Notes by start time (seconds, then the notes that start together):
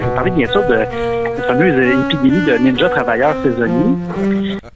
0.00 B2
0.45 B3
0.90 A#3
1.36 B3
1.83 C#4
2.29 D4
2.76 B3
3.22 C4
3.66 F3
4.14 G3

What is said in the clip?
Je vais parler bien sûr de la fameuse euh, épidémie de ninja travailleurs saisonniers.